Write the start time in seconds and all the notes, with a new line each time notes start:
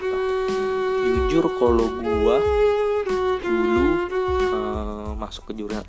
0.00 F#4
2.03 G#4
3.06 F#4
3.43 F4
4.09 F#4